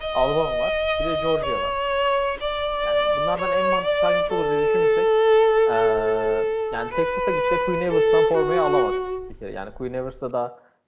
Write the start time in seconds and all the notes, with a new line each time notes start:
0.00 D#5
1.42 C#5
2.40 D5
3.38 C#5
3.83 D5
4.29 A4
6.90 B4
7.89 A4
8.34 F#4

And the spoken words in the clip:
Alabama var. Bir de Georgia var. Yani bunlardan en mantıklı hangisi olur diye düşünürsek eee, yani Texas'a gitse Queen Evers'tan formayı alamaz bir kere. Yani Queen Evers'ta da